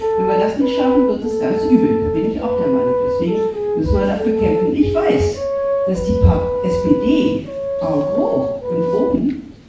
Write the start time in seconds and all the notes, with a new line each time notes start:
0.00 A4
0.59 B4
1.22 A4
2.38 B4
3.27 A4
3.53 G#4
3.84 B4
4.16 A4
4.78 G#4
5.34 C#5
5.94 B4
7.44 C#5
8.61 B4